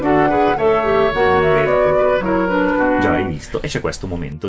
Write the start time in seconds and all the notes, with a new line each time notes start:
0.00 D4 F#4 A4 F#5
0.29 G#4 B4
0.57 A3 A4 C#5 E5
0.83 G4
1.13 A#3 F#4 F#5
1.42 E5
1.63 B3 D5
1.97 B4
2.20 F#3 E4 A#4 C#5
2.48 D4 B4
2.77 B2 F#4